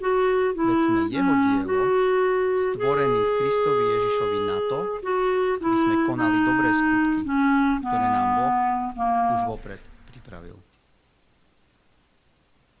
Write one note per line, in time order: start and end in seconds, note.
0.00 0.54 F#4
0.54 1.09 E4
1.09 1.64 C#4
1.64 2.76 F#4
2.76 5.01 G#4
5.02 5.58 F#4
5.60 6.14 E4
6.14 7.24 D#4
7.24 7.80 C#4
7.81 8.93 B3
8.95 9.51 A#3